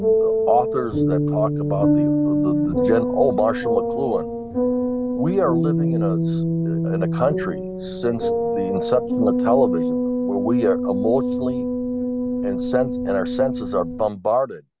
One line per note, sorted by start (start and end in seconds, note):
0.00 0.91 A3
0.92 1.79 D3
1.79 2.70 D4
2.74 3.62 B3
3.62 4.53 A#3
4.53 5.44 B3
5.44 7.26 E3
7.26 8.17 F#3
8.20 9.09 A#3
9.09 14.09 B3